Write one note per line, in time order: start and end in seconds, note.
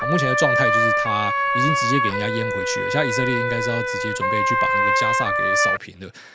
0.00 1.04 D5
1.04 2.10 C#5
2.11 4.21 B4
4.21 5.24 C5
5.24 5.77 D5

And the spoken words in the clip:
目前的状态就是他已经直接给人家淹回去了，现在以色列应该是要直接准备去把那个加萨给扫平的。